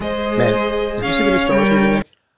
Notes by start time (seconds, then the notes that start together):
0.00 G#3 G#4 C5 D#5
1.01 C#4 C#5 F5
1.50 G3 A#4 G5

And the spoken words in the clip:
Man, did you see the new Star Wars movie, Nick?